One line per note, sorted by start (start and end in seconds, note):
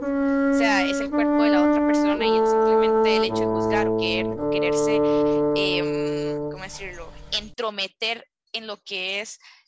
0.00 1.09 C#4
1.11 2.18 D4
2.18 3.26 A3
3.26 4.35 A2
4.36 6.54 D3